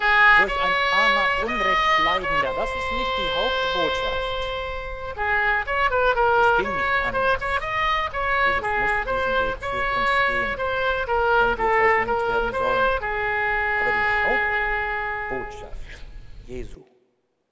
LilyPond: \new Staff \with { instrumentName = "oboe" } { \time 4/4 \tempo 4 = 122 gis'4 cis''2 dis''4~ | dis''8 cis''8 c''2.~ | c''2~ c''8 gis'4 cis''8 | b'8 ais'4 cis''4 c''8 cis''8 dis''8~ |
dis''8 cis''4 gis'4 c''4 cis''8~ | cis''4. c''4 ais'4 a'8~ | a'8 ais'4 c''4 gis'4.~ | gis'1 | }